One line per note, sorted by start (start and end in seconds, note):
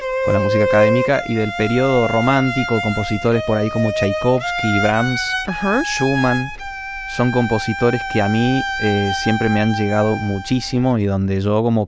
0.00 1.09 C5
1.13 3.31 F5
3.32 4.40 D#5
4.40 4.92 F5
4.92 5.47 F#5
5.48 6.57 G#5
6.59 10.93 G5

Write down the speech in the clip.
con la música académica y del periodo romántico, compositores por ahí como Tchaikovsky, Brahms. Schumann. Son compositores que a mí eh, siempre me han llegado muchísimo y donde yo como